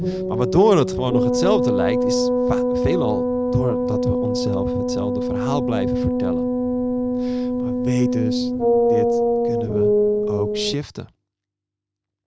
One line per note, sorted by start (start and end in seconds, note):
0.00 1.07 F#3
1.11 8.59 B3
8.59 9.66 A#3
9.68 10.74 G#3